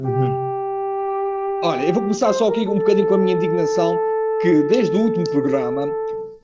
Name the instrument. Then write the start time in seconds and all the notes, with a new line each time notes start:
horn
0.03 G4
2.22 C5
2.47 A#4
2.66 A4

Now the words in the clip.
Uhum. Olha, eu vou começar só aqui um bocadinho com a minha indignação, que desde o último programa,